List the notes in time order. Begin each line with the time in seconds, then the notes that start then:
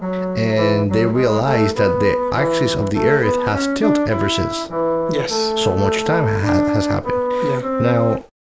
0.00 F#3
0.55 E3
0.89 F#3
1.13 G#3
1.44 A3
1.74 B3
2.33 E3
2.93 A3
3.21 B3
3.51 C#4
3.80 D4
4.10 E4
4.69 E3
5.28 A3
6.42 D4
7.03 B3
7.61 C4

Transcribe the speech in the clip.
and they realized that the axis of the Earth has tilted ever since. Yes. So much time ha- has happened. Yeah. Now,